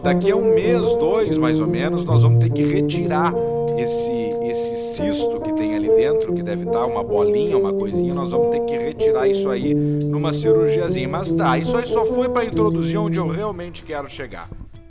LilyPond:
\new Staff \with { instrumentName = "tuba" } { \time 4/4 \tempo 4 = 144 f8 g8 a8 f8 ais4 dis4 | f4 ais,4 d4 f4 | ais1 | d'8 ais8 dis'4 a4 f4 |
ais4 gis4 g4 f4 | ais4. a8 g4 d4~ | d4 a4 fis4 e4 | b8 a8 b4 e2 | }